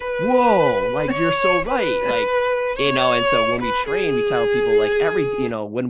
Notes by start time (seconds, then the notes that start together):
0.00 B4
1.09 C#5
1.66 B4
2.75 C#5
3.60 B4
3.86 G#4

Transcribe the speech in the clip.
whoa, like, you're so right. Like, you know and so when we train we tell people like every you know when